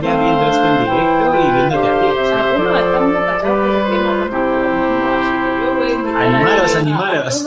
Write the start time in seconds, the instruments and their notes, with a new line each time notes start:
0.00 bassoon A3, clarinet C4, oboe C5, flute F5
0.47 clarinet D4
0.85 bassoon E3, clarinet E4, flute G5
1.29 clarinet F4, oboe B4
1.69 bassoon D3, clarinet G4, oboe C5, flute F5
2.15 bassoon C3, flute E5
2.56 bassoon F3, clarinet A4, flute D5
3.00 oboe A4
3.41 bassoon G3, clarinet G4, oboe B4
3.83 clarinet F4, flute C5
4.28 bassoon C3, clarinet E4, oboe G4
6.02 bassoon A3, oboe A4